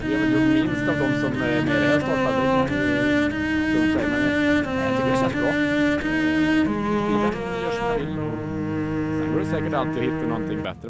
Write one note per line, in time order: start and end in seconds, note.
0.01 0.66 D#4
0.66 1.33 D4
1.35 1.67 D#4
1.67 2.00 D4
2.01 2.67 C4
2.68 3.30 D4
3.30 3.97 D#4
4.02 4.64 D4
4.64 5.31 C4
5.33 6.00 D4
6.02 6.65 D#4
6.65 7.32 G#3
7.32 7.99 A#3
8.00 10.65 D#3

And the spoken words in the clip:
Vi har väl gjort minst av de som är med i det här startfältet kan jag ju lugnt säga. Men nej, jag tycker det känns bra. Uh, bilen gör som jag vill och sen går det säkert alltid att hitta någonting bättre.